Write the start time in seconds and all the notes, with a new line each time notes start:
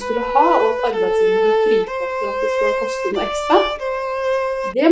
0.00 B4
0.92 A4
1.87 C5
3.15 D5
3.79 C5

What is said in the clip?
skulle ha, og at arbeidsgivere ble fritatt for at det skal koste noe ekstra. Det